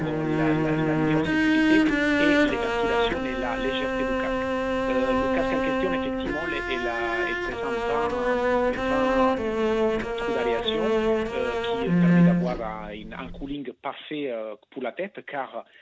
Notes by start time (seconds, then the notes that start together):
0.00 D#3
1.25 D#4
1.89 D4
2.48 A#3
3.12 C4
6.29 F4
7.52 A#3
8.10 B3
8.76 C4
9.37 A3
10.01 A#3
10.63 A3
11.26 A#3
11.86 F3